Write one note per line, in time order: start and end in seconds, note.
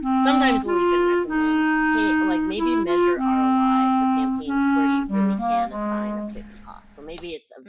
0.00 0.63 C4
0.64 1.26 F4
1.26 2.52 D#4
2.56 2.85 E4
2.85 3.16 F4
3.16 4.42 C4
4.45 5.06 C#4
5.06 5.37 G3
5.38 5.67 A#3
5.67 6.30 G#3